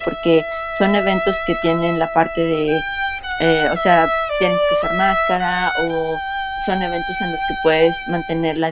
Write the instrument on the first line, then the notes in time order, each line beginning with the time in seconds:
violin
0.00 E5
2.66 G5
3.23 F#5
3.75 E5
4.29 D5
4.81 E5
5.39 F#5
5.89 G5